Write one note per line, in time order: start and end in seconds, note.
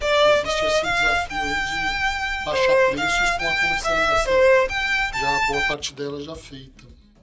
0.01 0.44 D5
0.45 0.83 D#5
0.83 1.26 F5
1.29 2.51 G5
2.51 2.94 C5
2.97 3.38 F5
3.38 3.81 G5
3.83 4.25 E5
4.25 4.68 C5
4.69 5.12 G5
5.12 5.53 A5
5.53 5.74 G5